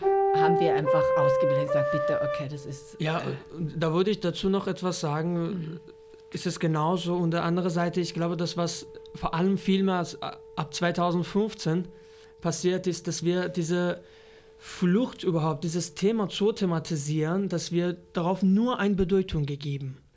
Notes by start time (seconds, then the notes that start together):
0.01 G4
0.84 C5
1.67 D5
2.50 A4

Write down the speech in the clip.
haben wir einfach ausgebildet und gesagt, bitte, okay, das ist. Ja, äh, da würde ich dazu noch etwas sagen. Mhm. Ist es genauso? Und der andere Seite, ich glaube, das, was vor allem vielmals ab 2015 passiert ist, dass wir diese Flucht überhaupt, dieses Thema zu thematisieren, dass wir darauf nur eine Bedeutung gegeben.